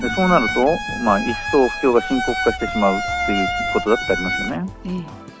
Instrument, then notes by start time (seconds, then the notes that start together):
violin
0.00 F#5
0.66 G#5
1.95 F#5
2.59 F5
3.86 F#5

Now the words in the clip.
でそうなると、まあ、一層不況が深刻化してしまうということだってありますよね、えー、